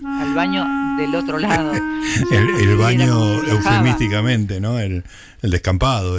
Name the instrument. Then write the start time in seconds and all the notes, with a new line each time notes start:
clarinet
0.00 C#4
1.46 D#4
2.19 F4
2.91 D#4